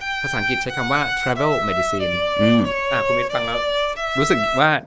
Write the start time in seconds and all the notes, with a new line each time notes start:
0.00 G5
0.69 F#5
1.35 E5
1.99 D5
2.64 C#5
3.29 D5
3.96 E5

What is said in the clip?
ภาษาอังกฤษใช้คำว่า travel medicine อืมอะคุณมิตรฟังแล้ว รู้สึกว่า